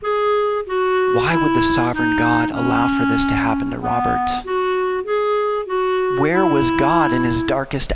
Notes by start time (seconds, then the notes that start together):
0.01 G#4
0.66 F#4
1.28 E4
1.92 D#4
2.51 C#4
3.80 B3
4.44 F#4
5.04 G#4
5.66 F#4
6.31 E4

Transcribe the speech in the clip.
Why would the sovereign God allow for this to happen to Robert? Where was God in his darkest